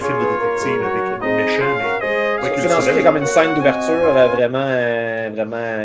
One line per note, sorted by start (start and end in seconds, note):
0.00 0.19 C#4
0.00 0.79 F4
0.00 0.38 G#4
0.00 1.20 C#5
0.19 0.39 B3
0.38 0.59 A#3
0.38 1.18 A#4
0.60 0.80 G#3
0.80 1.20 F#3
0.80 1.20 F#4
1.20 1.58 C4
1.20 1.60 D#4
1.20 1.82 G#4
1.20 1.60 D#5
1.58 1.98 C#4
1.58 1.80 F4
1.58 2.00 F5
1.80 2.00 F#4
1.80 2.00 A#4
2.00 2.40 G#3
2.00 3.21 G#4
2.00 2.40 C5
2.00 2.37 D#5
2.37 2.78 C#4
2.37 3.60 C#5
2.37 3.17 F5
2.78 3.18 C4
3.20 3.59 A#3
3.20 4.01 F#4
3.20 3.60 F#5
3.59 3.99 C4
3.59 4.00 D#5
3.59 4.40 G#5
4.00 4.40 C#4
4.00 4.40 F4
4.00 4.20 C#5
4.22 4.40 B4